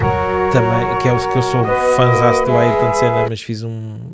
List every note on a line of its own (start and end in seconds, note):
0.00 1.64 F#3
0.00 2.46 F#4
0.00 1.65 A#4
0.00 1.63 C#5
1.63 2.05 B3
1.63 3.28 B4
1.63 2.45 D#5
2.05 2.46 A#3
2.46 3.28 G#3
2.46 3.28 G#4
2.46 3.28 E5